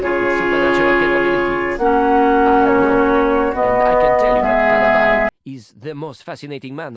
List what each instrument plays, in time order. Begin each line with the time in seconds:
0.00 bassoon C#3, clarinet F4, oboe G#4, flute C#5
1.77 bassoon A#3, clarinet C#4, oboe F#4, flute F#5
2.65 flute C#5
3.53 bassoon B3, clarinet B3, flute D#5
4.41 bassoon G#3, oboe G#4, flute E5